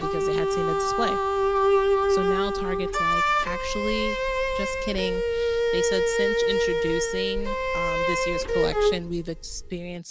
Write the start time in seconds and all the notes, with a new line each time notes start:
0.00 G4
2.93 D5
3.45 C5
4.97 A#4
7.45 C5
8.48 A#4
8.71 G#4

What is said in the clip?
because they had seen a display. So now Target's like, actually, just kidding. They said since introducing um, this year's collection, we've experienced